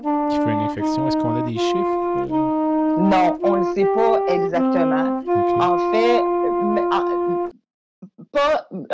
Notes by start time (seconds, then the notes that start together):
0.00 D4
0.75 D#4
1.51 F4
2.26 D#4
3.38 F4
3.75 G4
4.51 C4
5.23 F4